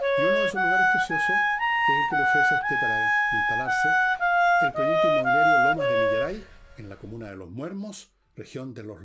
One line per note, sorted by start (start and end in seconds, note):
0.00 0.52 C#5
0.54 1.06 F#5
1.08 1.58 G#5
1.58 2.11 A#5
2.11 2.62 F#5
2.62 3.65 G#5
3.65 4.17 F#5
4.18 4.71 F5
4.74 5.23 D#5
5.23 5.75 F5
5.77 6.29 C#5